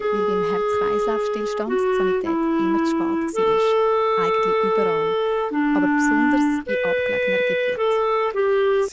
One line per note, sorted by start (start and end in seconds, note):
0.00 1.67 G#4
1.67 2.22 F#4
2.22 3.33 E4
3.33 5.51 A4
5.51 6.62 D4
6.66 7.77 B4
7.77 8.32 A4
8.33 8.88 G4